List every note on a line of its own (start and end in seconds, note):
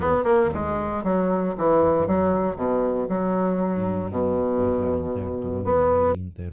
0.00 0.24 B3
0.24 0.49 A#3
0.54 1.03 G#3
1.03 1.55 F#3
1.57 2.07 E3
2.07 2.56 F#3
2.56 3.07 B2
3.08 4.10 F#3
4.10 5.64 B2
5.64 6.15 B3